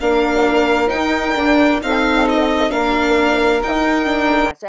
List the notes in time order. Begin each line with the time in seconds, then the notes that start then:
0.00 A#3 D4 A#4 F5
0.87 D#4 G5
1.35 D4
1.80 C4 D#4 A4 F5
2.28 D#5
2.69 A#3 D4 A#4 F5
3.62 D#4 G5
4.04 D4